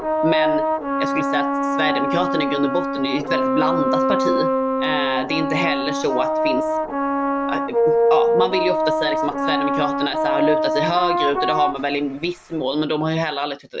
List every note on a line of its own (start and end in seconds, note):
0.00 0.80 D#4
0.80 3.24 C#4
3.24 5.26 C4
5.26 6.07 C#4
6.07 6.88 D#4
6.89 7.70 C#4
7.70 8.49 A#3
8.49 9.30 D#4
9.31 10.12 C#4
10.12 10.93 D#4
10.93 11.33 F4
11.35 11.75 F#4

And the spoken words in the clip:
Men jag skulle säga att Sverigedemokraterna i grund och botten är ett väldigt blandat parti. Eh, det är inte heller så att det finns Ja, man vill ju ofta säga liksom att Sverigedemokraterna så här, lutar sig högerut och det har man väl i viss mån, men de har ju heller aldrig tyckt att